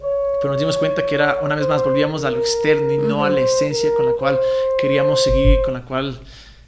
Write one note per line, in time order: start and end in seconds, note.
0.00 1.58 C#5
1.58 2.10 C5
2.11 3.17 A#4
3.17 3.69 C5
3.69 4.19 A#4
4.19 5.77 C5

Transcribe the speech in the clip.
pero nos dimos cuenta que era, una vez más, volvíamos a lo externo y no a la esencia con la cual queríamos seguir, con la cual